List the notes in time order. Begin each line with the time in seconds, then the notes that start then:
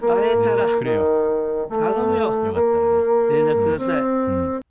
0.00 A#3
0.83 D#3
1.69 A3
2.53 A#3
3.77 C4